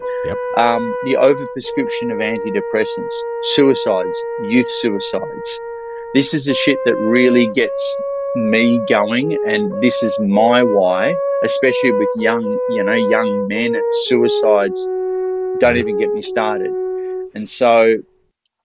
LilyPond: \new Staff \with { instrumentName = "horn" } { \time 4/4 \tempo 4 = 111 b'2. ais'4~ | ais'1~ | ais'1 | c''2 cis''2~ |
cis''4 gis'4 cis''4 b'4 | cis''4. b'4 ais'8 b'4~ | b'4 ais'4 gis'4 fis'4~ | fis'4 gis'4 fis'2 | }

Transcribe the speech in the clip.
Yep. Um, the overprescription of antidepressants, suicides, youth suicides. This is the shit that really gets me going, and this is my why, especially with young, you know, young men and suicides. Don't Yeah. even get me started. And so,